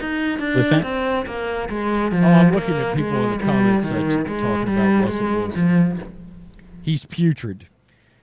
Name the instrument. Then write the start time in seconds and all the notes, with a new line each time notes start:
cello
0.00 D#4
0.39 D4
0.82 C4
1.25 A#3
1.69 G#3
2.11 F3
2.53 A#3
2.96 G#3
3.41 G3
3.83 D#3
4.27 G#3
4.66 G3
5.07 G#3
5.55 F3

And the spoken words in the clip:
What's that? Oh, I'm looking at people in the comment section talking about Russell Wilson. He's putrid.